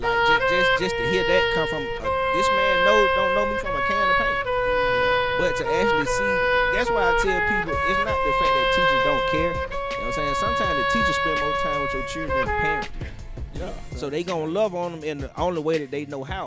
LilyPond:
\new Staff \with { instrumentName = "oboe" } { \time 4/4 \tempo 4 = 149 ais'4 c''4 ais'2~ | ais'4 c''2.~ | c''4 cis''2 b'4~ | b'2 ais'4 b'4~ |
b'4 ais'4 gis'4 cis''4 | c''1 | cis''1~ | cis''2~ cis''8 c''8 gis'4 | }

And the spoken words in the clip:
Like just just just to hear that come from a, this man know don't know me from a can of paint, Yeah. but to actually see. That's why I tell people it's not the fact that teachers don't care. You know what I'm saying? Sometimes the teachers spend more time with your children than the parents do. Yeah. So they gonna love on them in the only way that they know how.